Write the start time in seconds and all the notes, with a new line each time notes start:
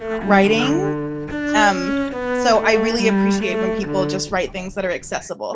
0.00 A3
0.23 G3
0.43 D3
1.30 D4
1.71 C#4
2.12 B3
2.56 A3
2.97 G3
3.40 A3
3.85 D3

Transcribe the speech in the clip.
writing. Um so I really appreciate when people just write things that are accessible.